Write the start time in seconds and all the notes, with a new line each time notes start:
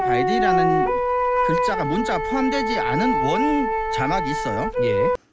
0.00 F#4
0.86 B4
1.72 A4
4.73 B4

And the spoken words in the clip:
바이든이라는 글자가 문자가 포함되지 않은 원 자막이 있어요. 예.